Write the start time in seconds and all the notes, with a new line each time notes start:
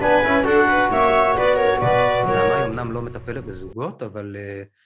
0.00 B3 D4 B4 G#5
0.24 C#4 E4
0.43 D4 F#4 A4 F#5
0.67 B4
0.90 A#3 C#5 E5
1.36 B3 B4 D5
1.56 A#4 C#5
1.80 B2 B4 D5
2.24 F#3 A#4 C#5